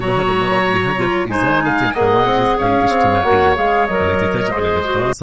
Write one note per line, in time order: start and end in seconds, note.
0.00 1.28 F#3
0.00 0.95 F#4
0.00 1.26 C#5
0.00 1.27 A#5
0.96 1.28 F4
1.28 1.92 G#3
1.28 1.92 D#4
1.28 1.63 C5
1.28 1.94 G#5
1.64 1.94 F5
1.94 2.25 A#3
1.94 3.23 G#4
1.94 2.57 D#5
1.94 2.58 F#5
2.25 2.57 C4
2.57 2.88 C#4
2.57 4.50 C#5
2.57 3.22 F5
2.88 3.21 C4
3.22 3.55 A#3
3.22 3.55 F#4
3.22 3.54 F#5
3.55 3.88 G#3
3.55 3.87 G#4
3.55 3.86 F5
3.86 4.51 F#3
3.86 4.53 A#4
3.86 5.13 D#5
4.50 5.13 G#3
4.50 4.84 G#4
4.50 5.13 C5
4.84 5.13 F#4